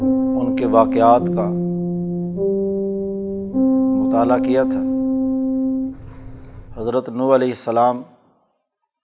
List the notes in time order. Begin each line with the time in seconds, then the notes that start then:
0.00 C4
1.19 F3
2.35 G3
3.52 C4